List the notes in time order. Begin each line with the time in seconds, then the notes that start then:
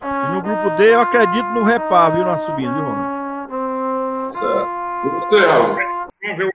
0.02 C#4
0.44 D#4
0.87 F4
1.75 D#4
2.62 C#4
3.48 C4
4.34 F4